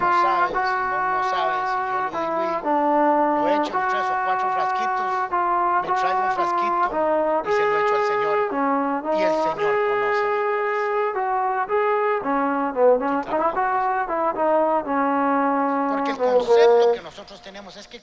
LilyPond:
\new Staff \with { instrumentName = "trombone" } { \time 4/4 \tempo 4 = 113 f'4 fis'2. | e'4 d'2 fis'4~ | fis'2 f'4 fis'4 | f'4 dis'4 gis'2 |
cis'4 dis'4 gis'2~ | gis'4 fis'4 gis'4 cis'4 | b8 cis'8 dis'16 e'16 fis'4 e'8 dis'4 | cis'2~ cis'8 b8 ais4 | }